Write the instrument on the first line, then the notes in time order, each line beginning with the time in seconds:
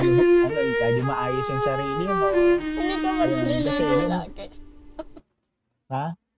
viola
0.00 F4
0.49 A#4
1.02 G#4
2.07 G4
2.33 F4
2.58 D#4
3.65 D4